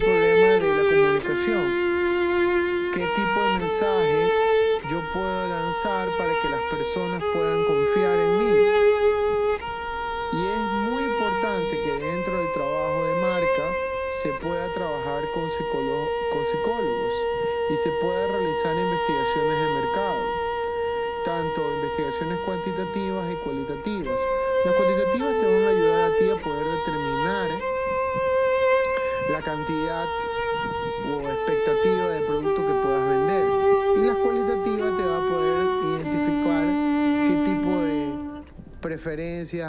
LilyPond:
\new Staff \with { instrumentName = "violin" } { \time 4/4 \tempo 4 = 50 a'8 g'8 f'4. ais'8 a'4 | ais'2 gis'2 | ais'2 c''2 | ais'1~ |
ais'1 | c''4 a'4 ais'4 c''4~ | c''8 ais'4. a'4 g'4~ | g'4 fis'4 d'2 | }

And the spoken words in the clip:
problema de la comunicación. ¿Qué tipo de mensaje yo puedo lanzar para que las personas puedan confiar en mí? Y es muy importante que dentro del trabajo de marca se pueda trabajar con, con psicólogos y se pueda realizar investigaciones de mercado tanto investigaciones cuantitativas y cualitativas. Las cuantitativas te van a ayudar a ti a poder determinar la cantidad o expectativa de producto que puedas vender. Y las cualitativas te va a poder identificar qué tipo de preferencias